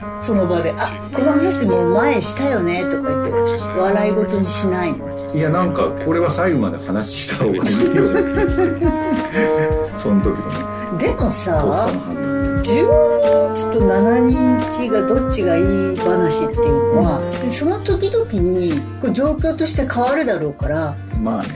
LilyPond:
\new Staff \with { instrumentName = "bassoon" } { \time 4/4 \tempo 4 = 109 gis2 cis'4 ais4 | gis4 cis'8 c'8 ais8 gis8 fis4 | gis4 cis2.~ | cis2 cis'2 |
dis'4 dis4 gis2~ | gis2 cis'4 ais4 | a4 ais4 dis'4 c'4 | cis'4 a4 ais4 f4 | }